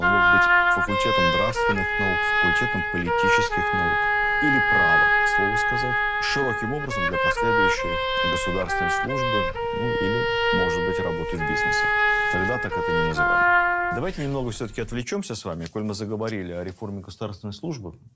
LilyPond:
\new Staff \with { instrumentName = "oboe" } { \time 4/4 \tempo 4 = 137 f'2 c''4. ais'8 | gis'2. ais'4 | gis'1~ | gis'2.~ gis'8. cis''16~ |
cis''16 c''8 ais'4 c''2 g'16~ | g'8. c''4 ais'2~ ais'16~ | ais'2 gis'2~ | gis'4 ais'4 f'2 | }